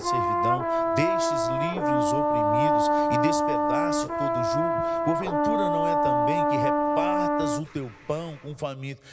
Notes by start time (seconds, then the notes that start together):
0.00 F4
0.58 E4
1.77 D4
4.07 E4
5.28 D4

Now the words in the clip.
servidão, deixes livres os oprimidos e despedace todo o jugo. Porventura não é também que repartas o teu pão com faminto.